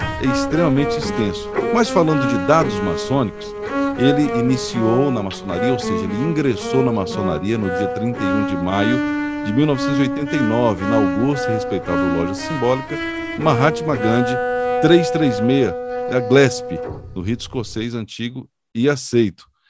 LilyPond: \new Staff \with { instrumentName = "double bass" } { \time 4/4 \tempo 4 = 114 dis'8 cis'8 c'8 ais8 gis4 ais8 c'8 | cis'4 gis2 cis'8 b8 | ais8 gis8 fis4. b8 a8 gis8~ | gis8 ais4 fis4 b4 cis'8~ |
cis'8 d'2 cis'4 d'8~ | d'8 cis'4 b4 cis'4 dis'8~ | dis'8 e'4 ais4 b4.~ | b1 | }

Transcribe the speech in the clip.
é extremamente extenso. Mas falando de dados maçônicos, ele iniciou na maçonaria, ou seja, ele ingressou na maçonaria no dia 31 de maio de 1989, na augusta e respeitável loja simbólica Mahatma Gandhi 336, a Glesp, no rito escocês antigo e aceito.